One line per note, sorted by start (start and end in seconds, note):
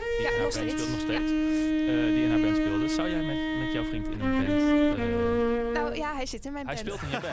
0.00 0.53 A#4
0.55 4.19 D#4
4.19 4.45 C4
4.46 4.97 D4
4.97 6.02 A#3